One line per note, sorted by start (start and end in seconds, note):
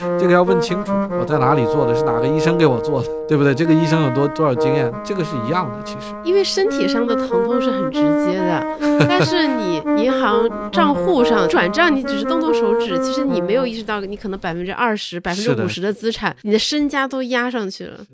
0.00 0.39 F3
0.45 0.67 A#3
0.67 0.86 G#3
0.86 1.07 G3
1.08 1.26 F3
1.26 3.62 D#3
3.63 4.49 D#4
4.54 4.90 D#3
4.90 6.62 G#3
6.63 7.05 C#4
7.05 7.27 C4
7.29 7.49 A#3
7.49 7.91 C4
7.92 8.35 D4
8.35 8.78 D#4
8.79 9.21 D4
9.24 9.84 D#4
9.84 10.05 D4
10.07 10.28 C4
10.29 10.48 A#3
10.48 10.69 G#3
10.72 10.91 G3
10.91 11.13 F3
11.16 11.54 D#3
11.54 11.97 G#3
12.02 12.23 C#4
12.23 12.44 C4
12.44 12.87 A#3
12.87 13.27 C4
13.27 13.70 F3